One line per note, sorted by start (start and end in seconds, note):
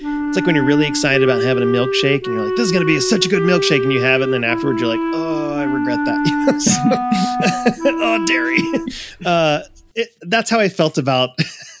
0.00 1.10 D4
1.10 2.21 G4
2.21 3.31 F#4
3.31 4.42 G4
4.45 5.54 E4
5.54 6.65 D4
6.65 7.76 B3
7.77 8.88 E4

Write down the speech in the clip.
it's like when you're really excited about having a milkshake, and you're like, "This is going to be such a good milkshake," and you have it, and then afterwards, you're like, "Oh, I regret that." So- oh, dairy. Uh, it, that's how I felt about